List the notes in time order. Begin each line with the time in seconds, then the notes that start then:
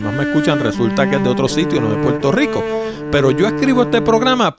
0.01 D4
0.73 G3
1.49 D3
2.20 A3
2.94 D3